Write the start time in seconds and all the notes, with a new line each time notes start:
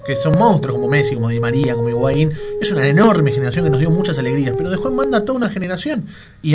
0.00 C#5
0.57 G#4
1.17 A#4
2.36 G#4
3.53 G4
3.82 G#4
4.12 A#4
4.41 G4
4.72 G#4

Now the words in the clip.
que son monstruos como Messi, como Di María, como Higuaín. Es una enorme generación que nos dio muchas alegrías, pero dejó en banda a toda una generación. Y